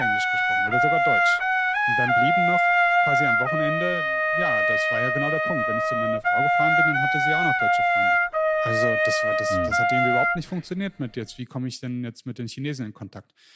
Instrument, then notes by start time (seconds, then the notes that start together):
trumpet
0.00 F#5
0.70 F5
1.39 F#5
1.74 G#5
2.08 F5
3.45 D#5
6.24 F5
6.93 F#5
7.59 F5
8.33 D#5
9.70 F5